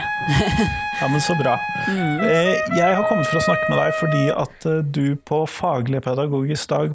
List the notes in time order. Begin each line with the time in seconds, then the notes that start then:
0.00 G#5
1.96 F#5
2.18 E5
2.44 D#5
2.70 E5
2.94 D#5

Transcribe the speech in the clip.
ja, men så bra. Mm. Jeg har kommet for å snakke med deg fordi at du på Faglig pedagogisk dag